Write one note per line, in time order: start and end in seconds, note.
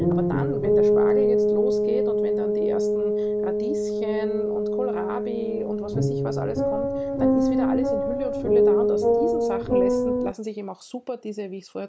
0.00 0.31 F3
0.31 0.62 C#3
0.62 5.94 G#3
5.94 6.55 C#3
6.55 7.18 C#4
7.18 7.81 C4
7.81 8.44 C#4
8.45 9.01 G#3
9.01 9.64 A#3
9.69 10.32 B3